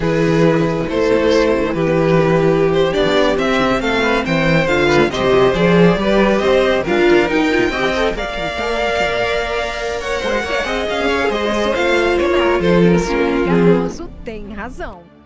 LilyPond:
<<
  \new Staff \with { instrumentName = "violin" } { \time 4/4 \tempo 4 = 138 b'2 c''2 | b'2~ b'16 c''8 d''4 e''16~ | e''8. f''4 g''4 f''4 dis''16~ | dis''8. d''2 dis''4 f''16~ |
f''8. g''2 f''4~ f''16~ | f''2. fis''4~ | fis''4 f''4 dis''4 f''4 | cis''4 c''8 ais'4. gis'4 | }
  \new Staff \with { instrumentName = "violin" } { \time 4/4 gis'2 a'2 | g'1~ | g'8. a'8 b'8 c''4. b'8 c''16~ | c''4.~ c''16 b'4 c''4 ais'16~ |
ais'4.~ ais'16 dis''4 d''4~ d''16~ | d''2. cis''8 c''8 | cis''8 dis''4 cis''8 c''2~ | c''8 ais'8 a'4 f'2 | }
  \new Staff \with { instrumentName = "viola" } { \time 4/4 e'1~ | e'2~ e'8. d'4 c'16~ | c'2~ c'8. f'4 g'16~ | g'8. gis'4 g'2 f'16~ |
f'8. dis'8 f'8 g'8 a'8 ais'4~ ais'16~ | ais'1~ | ais'8 gis'2~ gis'8 f'4~ | f'2 cis'4 c'4 | }
  \new Staff \with { instrumentName = "cello" } { \time 4/4 e2 a2 | e2~ e8. b4 c'16~ | c'8. a4 e4 d4 c16~ | c8. f4 g4 c'4 d'16~ |
d'8. dis'4 c'4 ais4~ ais16~ | ais2.~ ais8 gis8 | ais8 c'8 cis'4 gis4 a4 | ais4 f4 ais4 f4 | }
>>